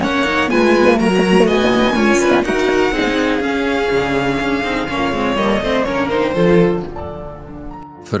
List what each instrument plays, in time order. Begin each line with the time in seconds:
0.00 cello A#3, viola C#4, violin C#5 F#5
0.25 viola D#4
0.49 cello G#3, viola F4, violin B4 G#5
0.97 cello F#3, viola F#4, violin A#4 A#5
1.46 cello B3, violin D#5 G#5
1.94 cello C#4, viola F4, violin C#5
2.19 violin B4
2.43 cello D#4, viola F#4, violin A#4 F#5
2.91 cello C4, viola D#4, violin G#4
3.39 cello C#4, viola C#4, violin F5
3.91 cello C#3
4.40 cello C#4
4.63 cello C4, viola D#4
4.87 cello A#3, viola C#4, violin C#5
5.11 cello G#3, viola C4
5.35 cello G3, viola A#3, violin D#5
5.61 cello A3, viola C4, violin C5
5.83 cello A#3, viola C#4, violin A#4 C#5
6.09 viola D#4, violin C5
6.33 cello F3, viola F4, violin A4